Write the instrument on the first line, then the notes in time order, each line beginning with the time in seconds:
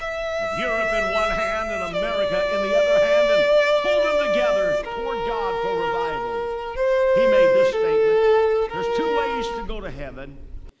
violin
0.00 E5
1.93 D5
4.84 A#4
6.75 C5
7.72 A4
8.69 A#4